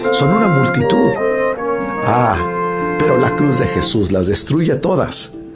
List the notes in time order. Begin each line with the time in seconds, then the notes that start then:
0.00 A3 C4 C5 F5
0.40 F3
0.76 G3 A#3 C#5 A#5
1.15 A3 C4 C5 D#5
1.54 A#3 C#4 A#4 C#5
1.95 D#4
2.34 F3 F4 A4 C5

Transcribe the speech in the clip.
Son una multitud. Ah, pero la cruz de Jesús las destruye todas.